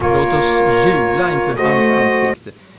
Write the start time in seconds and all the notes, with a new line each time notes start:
0.00 A#3 F4 A#4 C#5
1.55 A3 F#4 C5 D#5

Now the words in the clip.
Låt oss jubla inför hans ansikte.